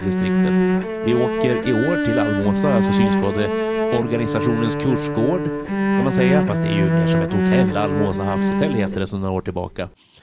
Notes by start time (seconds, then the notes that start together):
0.00 F#3
0.82 A3
1.63 D4
2.43 G3
3.23 A3
4.01 D3
5.68 G3
6.06 F#3
6.50 E3
7.28 F#3
7.70 D3
8.10 G3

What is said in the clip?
distriktet. Vi åker i år till Almåsa, alltså Organisationens kursgård, kan man säga, fast det är ju mer som ett hotell. Almåsa havshotell heter det sedan några år tillbaka.